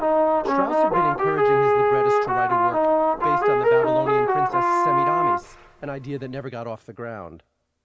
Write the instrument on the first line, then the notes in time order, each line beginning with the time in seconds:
trombone
0.00 D#4
0.47 C#4
0.69 D#4
0.93 F4
1.18 G4
1.37 G#4
2.28 F#4
2.50 F4
2.72 D#4
3.21 F4
3.41 G#4
3.63 A#4
3.83 D#4
4.06 G#4
4.27 F#4
4.52 F4